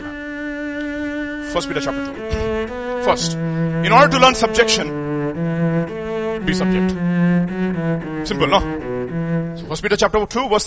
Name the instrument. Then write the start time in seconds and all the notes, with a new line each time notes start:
cello
0.00 D4
1.59 C#4
2.17 A3
2.68 B3
3.19 E3
4.29 A3
4.82 D3
5.34 E3
5.88 A3
6.40 F#3
6.94 F3
7.49 F#3
7.74 E3
8.03 D#3
8.30 C#3
8.55 D#3
8.80 B2
9.10 E3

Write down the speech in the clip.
man. First Peter chapter 2. First, in order to learn subjection, be subject. Simple, no? So first Peter chapter 2 verse